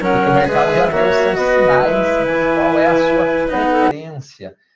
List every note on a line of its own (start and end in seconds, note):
0.00 0.45 F#3
0.00 0.44 C#4
0.00 0.46 A#4
0.00 0.47 F#5
0.44 0.91 G#3
0.44 0.89 G#4
0.44 0.92 B4
0.44 1.34 E5
0.91 1.36 A#3
0.91 1.81 F#4
0.91 1.37 C#5
1.34 1.81 B3
1.34 3.71 B4
1.34 1.79 D#5
1.79 2.26 G#3
1.79 3.48 E4
1.79 2.24 E5
2.24 3.50 E3
2.24 3.47 G#5
3.48 3.91 B3
3.48 3.91 D#4
3.48 3.91 F#5
3.71 3.91 A4